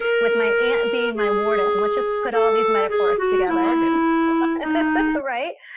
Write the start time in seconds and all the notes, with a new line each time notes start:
0.00 A#4
1.14 G#4
2.32 A4
2.89 G#4
3.18 F#4
3.47 E4
4.60 D#4